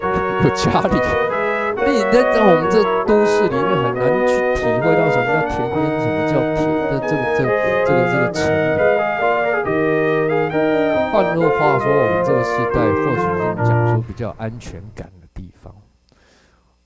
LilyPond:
<<
  \new Staff \with { instrumentName = "trumpet" } { \time 4/4 \tempo 4 = 137 cis''2 dis''4 e''4 | fis''8 e''8 dis''4 cis''4 b'4 | cis''4 dis''2 f''4~ | f''8 fis''2.~ fis''8 |
gis''4 dis''4 f''4 fis''4 | f''2 dis''4. f''8 | g''2 f''4 dis''4 | d''4 c''2 ais'4 | }
  \new Staff \with { instrumentName = "horn" } { \time 4/4 ais'2 b'2 | cis''4. b'8 ais'4 gis'4 | fis'2. b'4 | ais'1 |
gis'8 ais'8 c''4. d''8 dis''4~ | dis''4 d''4 ais'2 | dis''4. d''8 c''8 ais'8 c''4~ | c''8 ais'4. a'4 f'4 | }
  \new Staff \with { instrumentName = "trombone" } { \time 4/4 fis'2. gis'4 | fis'2~ fis'8 e'8 dis'4 | cis'4 b4. dis'4. | d'4 dis'2.~ |
dis'4 gis'2 ais'4 | b'8 gis'8 f'8 ais'16 gis'16 g'4. gis'8 | ais'4 dis'4 f'2~ | f'4 g'4 f'8 dis'8 d'4 | }
  \new Staff \with { instrumentName = "tuba" } { \time 4/4 fis2 b8 ais8 gis4 | ais4 b4 fis4 gis4 | ais4 b4. ais8 gis4 | ais4 dis2 dis'8 cis'8 |
b8 ais8 gis8 fis8 f4 dis4 | gis4 ais4 dis2 | dis'8 d'8 c'8 ais8 a8 g8 a8 f8 | ais4 dis4 f4 ais,4 | }
>>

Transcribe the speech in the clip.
有家里。你在在我们这都市里面很难去体会到什么叫田间，什么叫田的这个这个、这个这个城里。换句话说，我们这个时代或许是你讲说比较安全感的地方。